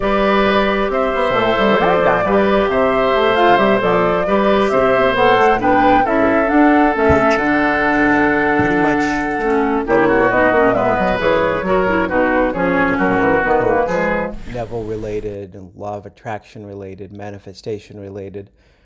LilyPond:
<<
  \new Staff \with { instrumentName = "flute" } { \time 4/4 \tempo 4 = 134 d''2 e''2 | d''2 e''4. f''8 | e''8 d''2 e''4 fis''8~ | fis''8 g''4 e''4 fis''4 e''8~ |
e''8 fis''2.~ fis''8~ | fis''2 cis''4 dis''4 | e''8 dis''8 cis''2 b'4 | cis''4 ais'4 b'2 | }
  \new Staff \with { instrumentName = "oboe" } { \time 4/4 b'2 c''2~ | c''4 b'4 c''2~ | c''4. b'4 c''4.~ | c''8 b'4 a'2~ a'8~ |
a'1~ | a'2 g'8 fis'4. | b'2 ais'4 fis'4 | gis'4 fis'2 gis'4 | }
  \new Staff \with { instrumentName = "clarinet" } { \time 4/4 g'2. a'4~ | a'4 g'2~ g'8 f'8 | g'8 a'4 g'2 a'8~ | a'8 d'4 e'4 d'4 cis'8~ |
cis'8 d'2.~ d'8~ | d'4 cis'4 e'4 dis'8 cis'8 | b4 gis'4 fis'8 e'8 dis'4 | cis'2 b8 ais8 gis4 | }
  \new Staff \with { instrumentName = "bassoon" } { \time 4/4 g2 c'8 b8 a8 g8 | f4 g4 c4 a4 | g8 f4 g4 c'4 b8 | a8 b4 cis'4 d'4 a8~ |
a8 d2.~ d8~ | d4 a4 ais4 b8 ais8 | gis8 fis8 e4 fis4 b,4 | f4 fis8 e8 dis4 f4 | }
>>